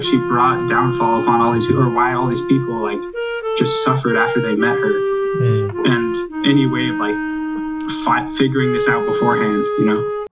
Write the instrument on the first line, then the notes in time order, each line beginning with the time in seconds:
clarinet
0.02 F4
3.13 A#4
3.42 A4
4.03 A#4
4.57 G4
5.71 F4
6.28 D#4
8.56 G#4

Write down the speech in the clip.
She brought downfall upon all these, people, or why all these people like just suffered after they met her, Hmm. and any way of like fi- figuring this out beforehand. You know?